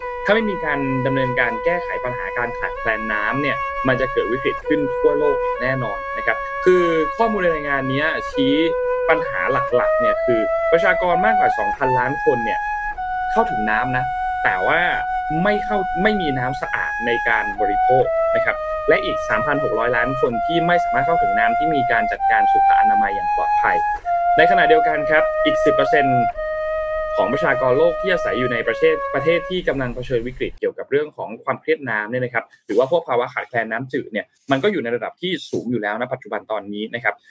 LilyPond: \new Staff \with { instrumentName = "flute" } { \time 4/4 \tempo 4 = 65 b'2. cis''4~ | cis''4 b'4 cis''2~ | cis''4 b'4 cis''8 dis''8 e''4 | fis''8 gis''16 a''16 gis''4 fis''2~ |
fis''2 gis''4 fis''8 e''8 | dis''2 f''2 | g''4 gis''4 f''4 dis''4 | f''8 dis''2~ dis''8 cis''4 | }